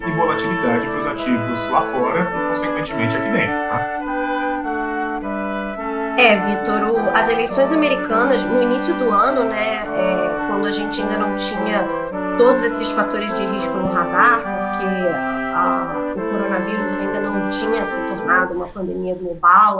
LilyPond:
<<
  \new Staff \with { instrumentName = "flute" } { \time 4/4 \tempo 4 = 104 cis''4. d''8 e''4 cis''4 | d''4 e''4 fis''4 g''4 | fis''4 e''2 fis''4 | g''4 d''4 b'2 |
e''4 d''4 a'4 b'4 | c''4 d''8 c''8 b'4 c''4 | d''2 e''4. d''8 | c''2 b'4 a'8 b'16 c''16 | }
  \new Staff \with { instrumentName = "oboe" } { \time 4/4 a'2 b'4. a'8~ | a'8 gis'8 a'2 b'4 | fis'4 b'4 a'2 | g'4 a'4 g'2~ |
g'4 fis'2 g'4~ | g'4 a'4 e'2 | a'4 g'2. | a'2 g'2 | }
  \new Staff \with { instrumentName = "clarinet" } { \time 4/4 e'1 | d'4 e'4 d'2~ | d'2 cis'4 d'8 cis'8 | b4 a8. d'2~ d'16 |
c'8 b8 a4 d'2 | e'4 d'2 c'4~ | c'4 b4 c'4. d'8 | e'4 d'2 e'8 c'8 | }
  \new Staff \with { instrumentName = "bassoon" } { \time 4/4 a,4 a4 gis4 a4 | b4 cis'4 d'4 b4 | a4 g4 a4 d4 | e4 fis4 g2 |
c4 d2 g4 | fis8 e8 fis4 gis4 a8 e8 | f8 d8 g4 c4 c'8 b8 | a8 g8 fis8 d8 g8 a8 c'8 a8 | }
>>